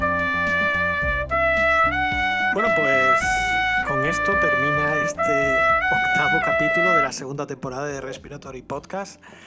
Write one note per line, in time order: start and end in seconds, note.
0.00 1.28 D5
1.29 1.91 E5
1.91 2.55 F#5
2.57 3.20 E5
3.20 3.85 F#5
3.85 5.14 D5
5.17 5.81 E5
5.81 6.42 F#5
6.42 7.06 E5